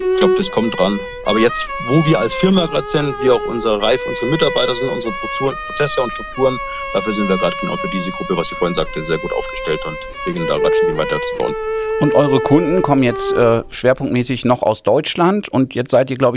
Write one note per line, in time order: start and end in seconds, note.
0.00 0.41 F#4
0.41 1.25 B4
1.25 1.47 C#5
1.48 1.67 D#5
1.67 2.29 C#5
2.29 2.50 C5
2.54 3.80 G#4
3.80 5.05 B4
5.05 5.48 C#5
5.50 6.34 D#5
6.34 8.86 C#5
8.86 10.13 C5
10.13 10.34 C#5
10.36 10.56 B4
10.56 10.95 A4
10.95 11.38 B4
11.41 13.09 A4
13.09 13.51 G4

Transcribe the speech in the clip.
Ich glaube, das kommt dran. Aber jetzt, wo wir als Firma gerade sind, wie auch unsere Reif, unsere Mitarbeiter sind, unsere Prozesse und Strukturen, dafür sind wir gerade genau für diese Gruppe, was ich vorhin sagte, sehr gut aufgestellt und wegen da gerade Stückchen weiter zu bauen. Und eure Kunden kommen jetzt äh, schwerpunktmäßig noch aus Deutschland und jetzt seid ihr, glaube